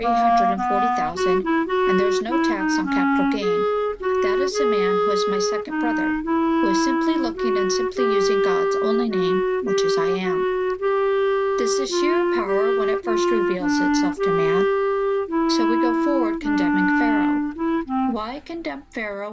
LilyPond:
\new Staff \with { instrumentName = "clarinet" } { \time 4/4 \tempo 4 = 106 ais4 b4 fis'8 e'8 fis'4 | e'8 dis'8 cis'4 gis'4 fis'4 | gis'2 dis'4 e'4~ | e'4 fis'4 g'2 |
fis'4 g'4 fis'4 g'4~ | g'4 f'4 g'4 f'4 | d'4 g'2 e'4~ | e'4 d'2 e'8 c'8 | }